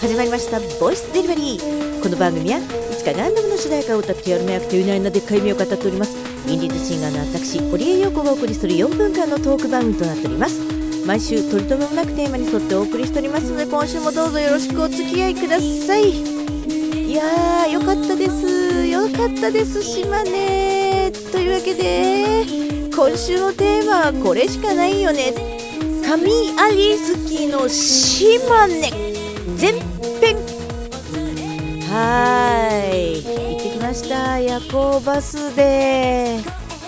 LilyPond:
\new Staff \with { instrumentName = "tuba" } { \time 4/4 \tempo 4 = 56 ais4 dis'8 d'8 c'8 ais8 a4 | ais4 b4 c'4 d'4 | dis'2~ dis'8 d'4 dis'8~ | dis'8 b4 c'4 d'4 dis'8~ |
dis'8 d'4 c'4 ais4 gis8 | ais8 c'8 d'8 ais8 dis'8 c'8 d'8 ais8 | dis'4. d'8 c'8 ais8 gis8 f8 | ais4 dis4 gis4 ais4 | }